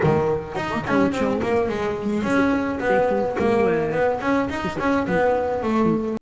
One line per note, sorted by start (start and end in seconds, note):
0.03 0.55 D#3
0.55 0.83 D#4
0.86 1.12 C#4
1.12 1.40 C4
1.42 1.68 A#3
1.68 2.23 G#3
2.23 2.79 C#4
2.80 3.36 B3
3.38 3.91 A#3
3.91 4.19 B3
4.21 4.49 C#4
4.49 4.77 D#4
4.78 5.06 C#4
5.07 5.62 B3
5.62 6.17 A3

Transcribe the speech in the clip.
rit on pense à autre chose puis mm-hmm. c'est ça il faut faut euh, c'est ça mm. Mm.